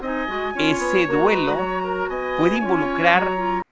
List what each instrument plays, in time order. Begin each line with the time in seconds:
0.00 bassoon C4, clarinet D#4, oboe D#5, flute G#5
0.27 bassoon G#3, clarinet F#4
0.54 bassoon C#4, clarinet F4, oboe C#5
0.77 bassoon B3
1.05 bassoon A#3, clarinet F#4, flute A#5
1.30 bassoon G#3, oboe B4
1.56 bassoon F#3, oboe C#5
1.83 oboe A#4
2.08 bassoon B3, oboe D#5, flute G#5
2.59 bassoon C#4, clarinet F4, oboe C#5
3.12 bassoon F#3, clarinet F#4, flute A#5
3.37 clarinet F4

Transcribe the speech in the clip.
ese duelo puede involucrar